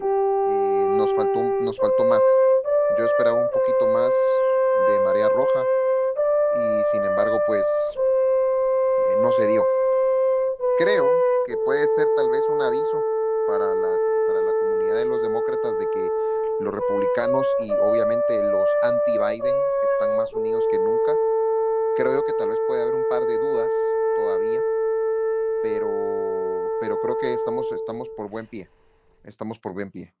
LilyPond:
\new Staff \with { instrumentName = "horn" } { \time 4/4 \tempo 4 = 68 g'2 c''4 d''4 | c''2. d''4~ | d''4 c''2. | b'4 a'2.~ |
a'2. b'8 cis''8 | d''2 cis''4 a'4~ | a'1~ | a'1 | }